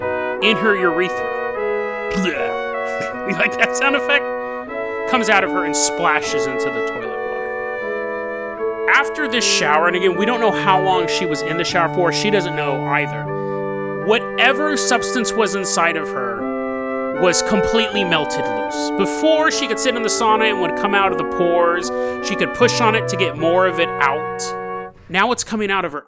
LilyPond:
<<
  \new Staff \with { instrumentName = "trumpet" } { \time 4/4 \tempo 4 = 77 b'8 cis''8 dis''4 e''4 fis''8 e''8 | dis''2 e''4 fis''4 | e''4 d''2 cis''4~ | cis''4 d''4 e''4 fis''4~ |
fis''4 d''2.~ | d''4 e''4 fis''4 g''4 | fis''4 e''4 d''4 cis''4 | d''2 cis''2 | }
  \new Staff \with { instrumentName = "horn" } { \time 4/4 fis'4 b'2 cis''4 | b'2 a'2~ | a'4 b'2 a'4~ | a'1~ |
a'4 b'2.~ | b'4 c''2 b'4 | a'4. g'8 fis'2~ | fis'4 b'4 ais'2 | }
  \new Staff \with { instrumentName = "trombone" } { \time 4/4 dis'8 e'8 fis'4 gis'4 fis'4~ | fis'2 e'4 d'4 | cis'4 fis'4 e'2~ | e'4 d'4. cis'8 d'4~ |
d'2 g'2~ | g'2 a'4 d'4~ | d'4 cis'4 d'4 cis'4 | b8 cis'8 d'8 e'8 fis'2 | }
  \new Staff \with { instrumentName = "tuba" } { \time 4/4 b4. ais8 gis4 ais4 | b2 cis'4 d'4 | a2 gis4 a4 | g4 fis8 d8 a4 d4~ |
d4 g2.~ | g4 c'4 b8 a8 b8 cis'8 | d'4 a4 b4 ais4 | b4 b,4 fis2 | }
>>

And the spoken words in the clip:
in her urethra. Blah you like that sound effect? Comes out of her and splashes into the toilet water. After this shower, and again, we don't know how long she was in the shower for, she doesn't know either. Whatever substance was inside of her was completely melted loose. Before, she could sit in the sauna and would come out of the pores. She could push on it to get more of it out. Now it's coming out of her